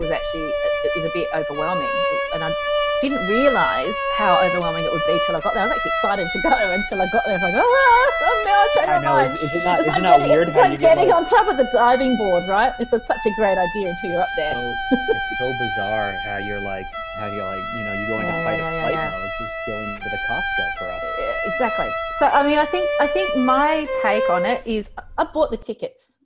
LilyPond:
\new Staff \with { instrumentName = "violin" } { \time 4/4 \tempo 4 = 78 d''2 cis''4 d''4 | e''4 cis''4 d''4 e''4 | fis''4 g''4 fis''8 e''8 d''8 e''8~ | e''2 fis''2~ |
fis''4 a''4 g''2~ | g''2 e''2~ | e''2 g''4 e''4~ | e''4 d''2 c''4 | }